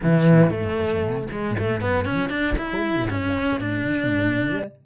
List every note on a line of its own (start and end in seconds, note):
0.02 0.50 E3
0.50 1.27 A3
1.31 1.56 G#3
1.58 1.80 A3
1.80 2.04 B3
2.04 2.29 C#4
2.29 2.55 D4
2.57 3.09 E4
3.10 3.60 C#4
3.60 4.62 D4